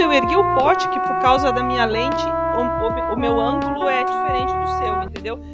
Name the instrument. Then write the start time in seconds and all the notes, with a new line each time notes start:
trombone
0.00 F4
0.65 F#4
1.92 E4
3.17 C#4
3.80 F#4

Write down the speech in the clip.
eu ergui o pote, que por causa da minha lente, o, o, o, meu ângulo é diferente do seu, entendeu?